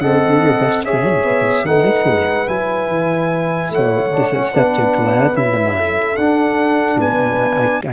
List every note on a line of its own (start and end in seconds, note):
0.00 0.84 C4
0.00 0.84 A4
0.00 0.83 D#5
0.00 0.82 F#5
0.84 1.23 C#4
0.84 1.66 G#4
0.84 1.66 C#5
0.84 1.66 E5
1.23 1.64 B3
1.66 2.06 A3
1.66 2.47 D#4
1.66 3.74 B4
1.66 2.47 F#5
2.06 2.47 G#3
2.47 2.87 F#3
2.47 4.11 E4
2.47 3.71 G#5
2.87 3.70 E3
3.70 4.52 A3
3.70 4.52 C#5
3.70 5.36 F#5
4.12 4.30 D4
4.30 4.51 C#4
4.52 5.34 B3
4.52 5.34 D4
4.52 5.75 B4
5.34 6.16 C#4
5.34 6.16 E4
5.34 6.16 E5
5.76 6.99 A4
6.16 6.99 D4
6.16 7.81 D4
6.16 6.98 F#5
6.99 7.81 B3
6.99 7.81 B4
6.99 7.81 G#5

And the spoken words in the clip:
You're you're your best friend because it's so nice in there. So this is a step to gladden the mind. To I, I